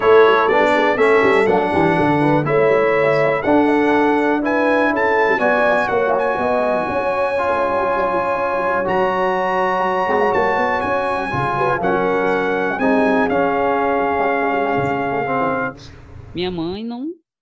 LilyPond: <<
  \new Staff \with { instrumentName = "trumpet" } { \time 4/4 \tempo 4 = 122 cis''4 d''4 e''4 fis''4~ | fis''4 e''2 fis''4~ | fis''4 gis''4 a''4 gis''4 | fis''8 gis''2.~ gis''8~ |
gis''2 ais''2~ | ais''4 a''4 gis''2 | fis''2 gis''4 f''4~ | f''1 | }
  \new Staff \with { instrumentName = "horn" } { \time 4/4 a'4. gis'8 a'4. g'8 | a'8 b'8 cis''2 a'4~ | a'4 b'4 a'4 d''4 | cis''4 dis''4 cis''2~ |
cis''1~ | cis''2.~ cis''8 b'8 | ais'2 gis'2~ | gis'1 | }
  \new Staff \with { instrumentName = "trombone" } { \time 4/4 e'4 d'4 cis'4 d'4~ | d'4 e'2 d'4~ | d'4 e'2 fis'4~ | fis'2. f'4~ |
f'2 fis'2~ | fis'2. f'4 | cis'2 dis'4 cis'4~ | cis'2. c'4 | }
  \new Staff \with { instrumentName = "tuba" } { \time 4/4 a4 b4 a8 g8 fis8 e8 | d4 a2 d'4~ | d'2 cis'4 b4 | ais4 b4 cis'2~ |
cis'2 fis2~ | fis8 gis8 ais8 b8 cis'4 cis4 | fis2 c'4 cis'4~ | cis'2 cis2 | }
>>